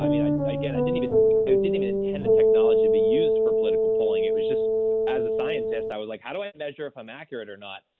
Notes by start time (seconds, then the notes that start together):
0.00 D4
0.37 C#4
0.73 B3
1.11 A3
1.46 G3
2.24 A3